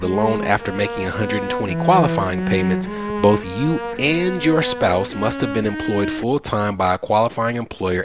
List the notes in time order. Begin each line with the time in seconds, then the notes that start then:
0.00 G#3
0.57 A#3
1.11 B3
1.67 E3
2.27 F#3
2.85 G#3
3.41 A#3
3.96 B3
5.11 C#4
5.64 D#4